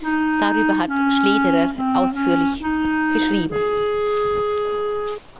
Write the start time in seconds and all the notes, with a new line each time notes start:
0.00 D#4
0.86 C#4
1.74 C4
2.12 C#4
2.60 D#4
3.48 G#4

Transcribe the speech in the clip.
Darüber hat Schlederer ausführlich geschrieben.